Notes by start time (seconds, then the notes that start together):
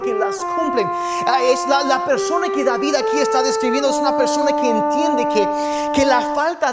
0.00 G4
0.39 F4
2.12 G4
2.99 A4
3.84 D4